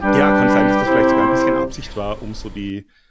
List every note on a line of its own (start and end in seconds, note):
0.00 0.85 G3
0.00 0.83 D4
0.00 1.67 G4
0.00 0.85 B4
0.83 1.70 C3
0.83 1.66 E4
0.83 1.69 C5